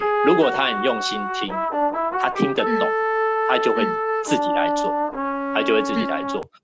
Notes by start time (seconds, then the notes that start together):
0.00 G#4
0.41 F#4
1.50 E4
1.71 D4
1.93 E4
2.12 F#4
2.35 G4
2.58 A4
4.26 D4
5.13 C#4